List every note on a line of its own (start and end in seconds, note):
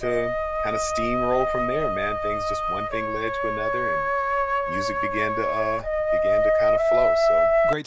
0.00 2.90 D#5
2.90 5.81 C#5
5.82 6.77 D#5
6.77 7.73 E5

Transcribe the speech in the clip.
to kind of steamroll from there, man. Things just one thing led to another, and music began to uh began to kind of flow. So great